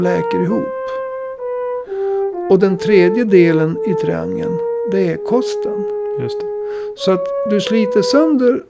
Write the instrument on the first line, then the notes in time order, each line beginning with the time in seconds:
horn
0.01 A#4
0.47 C5
1.38 B4
1.87 G4
2.33 F4
2.59 G4
2.77 A4
3.27 A#4
3.71 A4
4.17 A#4
5.11 G#4
6.97 C#5
7.64 B4